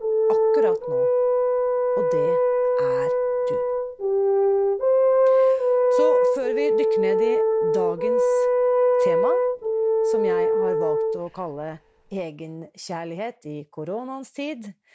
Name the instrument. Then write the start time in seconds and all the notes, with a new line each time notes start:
horn
0.00 A4
0.80 B4
3.99 G4
4.79 C5
5.58 B4
6.41 A4
7.97 B4
9.61 A4